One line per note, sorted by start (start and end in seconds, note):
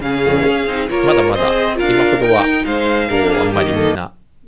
0.00 0.44 C#3
0.00 0.67 C#4
0.00 0.89 G#4
0.00 0.88 F5
0.45 0.66 C#4
0.66 0.88 C4
0.66 0.89 D#4
0.89 1.34 A#3
0.89 1.32 F4
0.89 1.33 A#4
0.89 1.33 C#5
1.33 1.80 C4
1.33 1.75 G#4
1.33 1.75 C5
1.33 1.76 D#5
1.75 2.21 D4
1.75 2.19 F4
1.75 2.63 A#4
1.75 2.22 F5
2.21 2.65 D#4
2.21 3.10 D#4
2.21 2.65 G5
2.65 3.10 G#3
2.65 3.08 C5
2.65 3.52 F5
3.08 3.54 A#3
3.08 3.54 D4
3.08 3.30 A#4
3.31 3.50 G#4
3.50 3.95 D#3
3.50 3.95 A#3
3.50 3.72 G4
3.50 3.95 D#5
3.74 3.95 A4